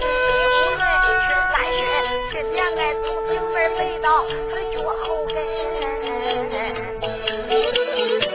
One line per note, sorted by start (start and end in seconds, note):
0.00 0.78 B4
0.78 1.55 F#4
1.57 2.32 B4
2.32 7.77 A4